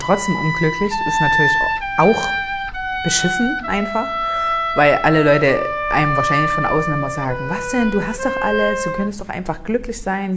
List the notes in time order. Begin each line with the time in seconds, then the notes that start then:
0.00 B5
0.90 A5
1.81 G5
2.73 F#5
3.62 E5
5.46 D5
7.28 B4
8.17 C5